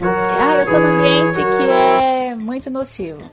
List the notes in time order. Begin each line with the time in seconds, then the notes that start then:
0.00 F#3 F#4 A#4 C#5
0.66 E3 G#4 B4
1.34 F#3 F#4 A#4
1.68 E4